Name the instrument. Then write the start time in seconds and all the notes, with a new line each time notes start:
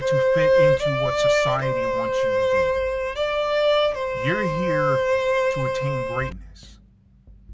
violin
0.00 C5
0.79 D5
1.60 C5
3.15 D5
3.94 C5